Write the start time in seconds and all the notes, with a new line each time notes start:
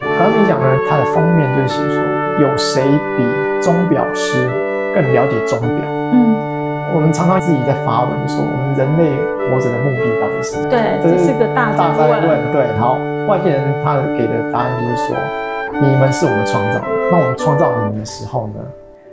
0.00 D3 A3 F#4 D5
0.24 E3 G4
0.54 F#3 A4 C#5
0.83 D4
1.11 G3 B4
1.40 G4
1.68 D3 F#4 A4
2.23 F#3 A4
2.78 G3 G4 B4
3.92 F#3 A4 D5
4.47 G3 B4 E5
5.04 A3 C#4 A4
5.60 D3 D4 F#5
8.25 D4
8.54 C#4
8.81 B3 B4
9.14 A3
9.36 G3 E5
9.94 A3 C#4 A4
10.50 D3 D4 F#5
14.01 D4
14.55 C#4 E4 A5
14.88 D4
15.09 E4 G5
15.71 D4 F#5
16.25 G3 B4 G5
16.81 A3 C4 C5 E5
17.36 B3 D4 B4 D5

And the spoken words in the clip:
感官冥想呢，它的封面就是写说，有谁比钟表师更了解钟表？嗯。我们常常自己在发问，就说我们人类活着的目的到底是什么？对，这是个大大哉问。对，好，外星人他给的答案就是说，你们是我们创造的。那我们创造你们的时候呢，